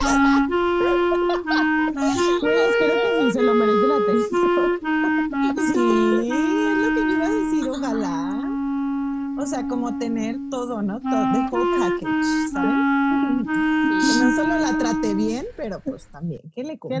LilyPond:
\new Staff \with { instrumentName = "clarinet" } { \time 4/4 \tempo 4 = 125 cis'4 f'2 dis'4 | cis'8 f'8 ais'2 gis'4~ | gis'4 f'4 dis'4 cis'8 dis'8 | f'4 dis'2. |
cis'1~ | cis'2. c'4 | f'4 dis'4 cis'2 | dis'1 | }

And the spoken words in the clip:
Güey, espero que sí se lo merece la Taylor. Sí, es lo que yo iba a decir, ojalá. O sea, como tener todo, ¿no? Todo, the whole package, ¿saben? Que Sí. no solo la trate bien, pero pues también que le Que cumpla.